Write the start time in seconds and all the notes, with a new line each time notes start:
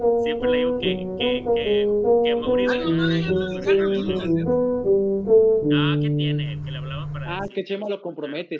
0.00 A#3
0.40 B3
0.83 F#3
1.19 B3
1.45 A#3
1.64 G#3
2.03 A#3
2.45 B3
2.84 E3
3.27 F#3
3.65 G3
4.07 F#3
4.24 E3
4.45 B3
4.84 G3
5.26 A3
5.62 D3